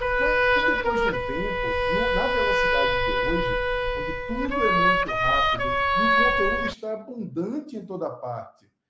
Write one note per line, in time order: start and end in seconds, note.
0.00 0.84 B4
0.84 1.12 A#4
1.12 4.48 B4
4.50 5.06 C#5
5.07 5.58 D#5
5.58 6.70 C#5